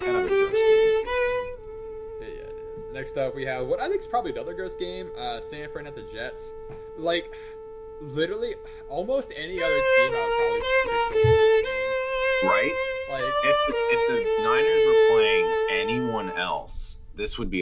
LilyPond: \new Staff \with { instrumentName = "violin" } { \time 4/4 \tempo 4 = 116 fis'8 g'8 a'4 b'4 a'4~ | a'1~ | a'1~ | a'1~ |
a'2~ a'8 c''4 ais'8~ | ais'8 c''8 ais'8 a'4 c''4.~ | c''4. d''4 ais'4 a'8~ | a'1 | }